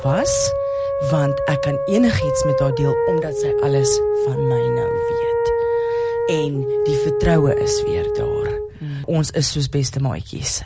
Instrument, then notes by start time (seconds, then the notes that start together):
horn
0.00 C#5
2.18 C5
2.70 A#4
3.25 G#4
4.33 A#4
6.53 G#4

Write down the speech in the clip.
was, want ek kan enigiets met haar deel omdat sy alles van my nou weet. En die vertroue is weer daar. Mm. Ons is soos beste maatjies.